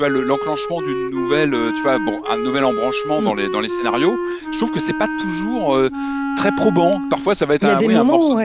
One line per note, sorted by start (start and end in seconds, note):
0.00 0.73 G#4
0.74 1.10 F#4
1.11 1.47 F4
1.47 2.21 D#4
2.22 3.31 G#4
3.31 3.65 F#4
3.65 4.38 F4
4.40 5.87 D#4
5.87 7.33 C#4